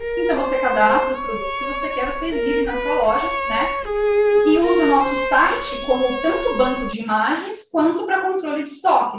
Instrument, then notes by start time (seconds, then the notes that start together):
viola
0.00 A#4
0.37 C5
1.14 C#5
2.31 A#4
2.68 B4
3.08 C#5
3.85 G#4
4.63 A#4
5.00 C5
5.39 C#5